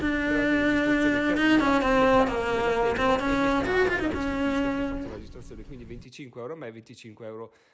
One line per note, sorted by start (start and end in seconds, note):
0.00 1.36 D4
1.36 1.59 D#4
1.59 1.82 C#4
1.82 2.27 C4
2.27 2.96 A#3
2.96 3.19 C4
3.19 3.65 C#4
3.65 3.88 F#4
3.88 3.99 F4
3.99 4.11 D#4
4.14 5.05 C#4